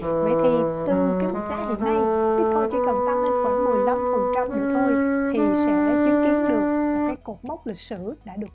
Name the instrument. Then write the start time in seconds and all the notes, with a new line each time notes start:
bassoon
0.00 E3
0.88 F#3
1.32 G#3
1.79 A3
2.69 B3
4.47 C#4
5.35 D4